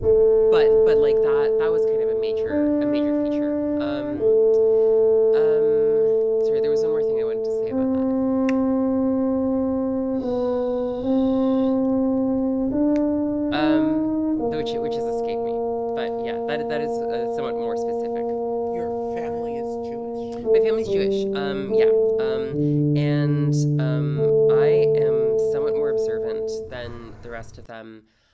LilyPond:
\new Staff \with { instrumentName = "tuba" } { \time 4/4 \tempo 4 = 72 a2. d'4~ | d'4 a2.~ | a4~ a16 c'2~ c'8.~ | c'16 b4 c'2 d'8.~ |
d'16 dis'4 ais2~ ais8.~ | ais1~ | ais8 a8 g4 a4 d4~ | d4 a2. | }